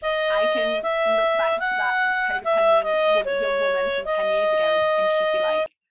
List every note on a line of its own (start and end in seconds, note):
0.01 0.83 D#5
0.83 1.59 E5
1.59 2.40 F#5
2.44 2.83 E5
2.83 3.23 D#5
3.24 4.05 C#5
4.05 5.66 D#5